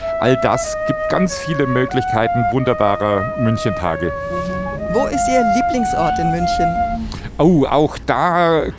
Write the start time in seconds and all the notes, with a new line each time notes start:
0.00 E5
0.63 D#5
1.28 C#5
1.89 F#5
2.22 F5
2.55 D#5
3.84 C#5
4.77 D#5
5.10 F5
5.74 F#5
6.36 F5